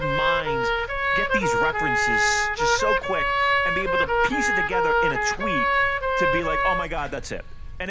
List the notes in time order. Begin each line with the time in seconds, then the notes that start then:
0.00 C5
0.44 A#4
0.88 C#5
1.29 C5
1.41 A#4
1.73 G#4
2.57 A#4
2.78 C5
3.02 C#5
3.85 C5
4.07 A#4
4.31 G#4
4.70 A#4
5.13 G#4
5.39 C#5
6.01 C5
6.42 C#5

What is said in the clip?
minds get these references just so quick and be able to piece it together in a tweet to be like oh my god that's it and